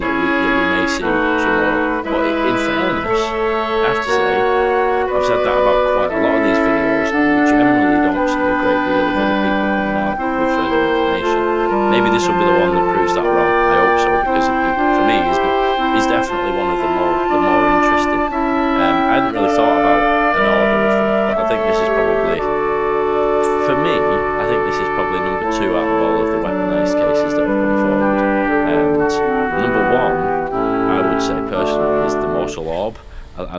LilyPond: <<
  \new Staff \with { instrumentName = "flute" } { \time 4/4 \tempo 4 = 59 cis''4 b'4 e''2 | fis''4 d''4 e''4 fis''4 | g''2. a''4~ | a''4 g''2. |
a''2~ a''8 g''8 f''4 | e''2 d''2~ | d''4 cis''4 d''4 b'4 | a'4 g'2 fis'4 | }
  \new Staff \with { instrumentName = "oboe" } { \time 4/4 gis'4 fis'4 b'4 cis''4~ | cis''4 b'4 a'2 | b'2 c''4. ais'8 | c''8 a'8 d''4 c''2~ |
c''4 d''4 e''4 d''4~ | d''4 cis''4 a'2~ | a'2.~ a'8 g'8~ | g'8 fis'4. e'4 d'4 | }
  \new Staff \with { instrumentName = "clarinet" } { \time 4/4 e'4 dis'4 e'4 a'4 | fis'2 e'4 d'4~ | d'2 e'4 f'4~ | f'2 e'8 f'8 g'8 e'8 |
f'2 e'4 a'4 | ais'4 a'8 g'8 fis'2~ | fis'4 e'4 d'2~ | d'8. c'16 b4 cis'4 a4 | }
  \new Staff \with { instrumentName = "bassoon" } { \time 4/4 cis'4 a4 gis4 a4 | ais4 b4 cis'4 d'4 | b4 g4 c'8 ais8 a8 g8 | f4 ais4 c'8 d'8 e'8 c'8 |
f'8 e'8 d'4 cis'4 d'4 | g4 a4 d2~ | d4 a4 fis8 d8 g4 | d4 e4 a,4 d4 | }
>>